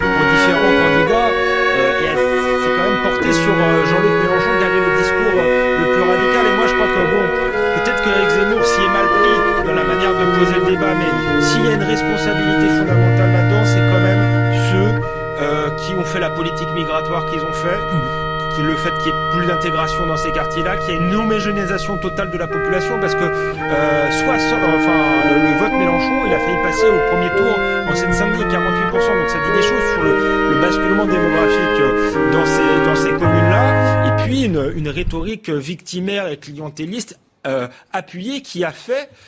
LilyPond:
<<
  \new Staff \with { instrumentName = "oboe" } { \time 4/4 \tempo 4 = 56 fis''4 cis''4 dis''4 cis''4~ | cis''4 dis''2 f''4 | d''4 dis''4 f''4 fis''4 | f''2 dis''2~ |
dis''1~ | dis''2 g''2~ | g''4 f''4. dis''8 cis''4 | dis''4 c''4 ais'4 gis'4 | }
  \new Staff \with { instrumentName = "trumpet" } { \time 4/4 ais'8 b'8 cis''4 b'2 | ais'4 b'2. | ais'1~ | ais'1~ |
ais'1~ | ais'4 g'4 ais'2 | c''2 ais'8 a'8 ais'4~ | ais'4 gis'4 g'4 dis'4 | }
  \new Staff \with { instrumentName = "cello" } { \time 4/4 cis'4 fis'2 gis'4 | fis'2. gis'4 | f'4 fis'4 f'4 dis'4 | d'2 g'2~ |
g'1~ | g'2 dis'2~ | dis'4 f'2. | dis'2 cis'4 c'4 | }
  \new Staff \with { instrumentName = "tuba" } { \time 4/4 fis8 gis8 ais4 b4 e4 | fis4 b4. ais8 gis4 | ais8 gis8 fis8 f8 dis8 d8 dis4 | ais,2 dis2~ |
dis1~ | dis2. dis'8 d'8 | c'8 ais8 a8 g8 f4 ais8 gis8 | g4 gis4 dis4 gis,4 | }
>>